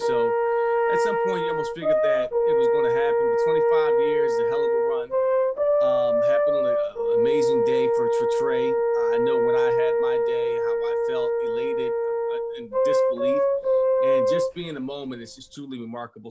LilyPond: \new Staff \with { instrumentName = "horn" } { \time 4/4 \tempo 4 = 132 ais'1 | dis''4 ais'2.~ | ais'2.~ ais'16 c''8.~ | c''16 d''2. ais'8.~ |
ais'1~ | ais'1~ | ais'1 | c''4 cis''4 c''2 | }